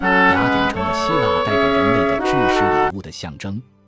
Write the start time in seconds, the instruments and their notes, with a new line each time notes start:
0.00 bassoon F#3, clarinet C#4, oboe A4, flute F#5
0.35 bassoon G#3, oboe B4
0.73 bassoon A3, clarinet A4, oboe C#5, flute C#5
1.08 bassoon B3
1.46 bassoon C#4, clarinet G#4, flute E5
2.18 bassoon D#4, clarinet F#4, oboe B4, flute F#5
2.54 oboe A4